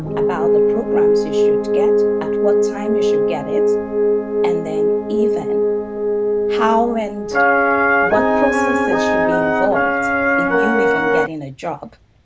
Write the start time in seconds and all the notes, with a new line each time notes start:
0.00 G#3 C4 G#4 D#5
7.32 C#4 F5
8.10 C4 D#4 G#5
8.51 C#4
8.92 D#4
9.29 F#5
9.71 C#4 F5
10.49 A#3 A#4 F#5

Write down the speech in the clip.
about the programs you should get, at what time you should get it, and then even how and what processes should be involved in you even getting a job.